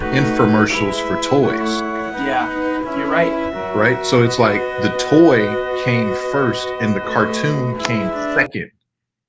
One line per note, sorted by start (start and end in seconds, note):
0.00 0.70 A3
0.00 0.68 D#4
0.00 0.67 F#4
0.00 0.69 B4
0.69 1.41 G#3
0.69 2.12 E4
0.69 1.42 B4
0.69 1.39 E5
1.41 2.09 A3
1.41 2.12 C#5
1.41 2.82 F#5
2.09 2.80 B3
2.09 2.83 D#4
2.09 3.52 B4
2.83 3.53 C#4
2.83 3.51 E4
2.83 4.21 E5
3.51 4.21 F#3
3.51 7.75 F#4
3.51 4.22 A#4
4.21 7.04 B3
4.21 8.46 B4
4.21 7.74 D#5
7.06 7.76 A3
7.76 8.46 G#3
7.76 8.13 E4
7.76 8.46 E5
8.13 8.46 D4